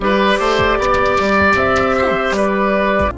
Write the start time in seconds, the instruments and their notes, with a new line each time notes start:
0.00 bassoon G3, clarinet G4, oboe B4, flute D5
0.39 bassoon A3, oboe C5
0.78 bassoon B3, oboe D5
1.19 bassoon G3
1.54 bassoon C4, flute E5
1.97 oboe C5
2.31 bassoon G3, oboe B4
2.37 flute D5